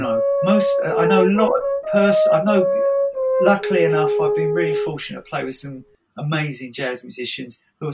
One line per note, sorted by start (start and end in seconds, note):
0.00 0.88 C#5
0.88 1.33 A4
1.34 1.57 B4
1.59 1.82 C#5
1.83 2.45 D#5
2.45 3.13 C#5
3.14 3.59 C5
3.59 4.94 G#4